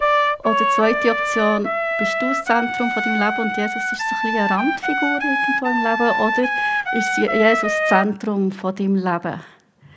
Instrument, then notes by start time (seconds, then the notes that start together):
trumpet
0.00 D5
0.43 C#5
0.81 D5
1.64 E5
2.45 F#5
3.98 A5
4.57 G5
4.82 F#5
5.20 G#5
5.64 A5
6.42 G#5
6.85 F#5
7.26 E5
7.63 D#5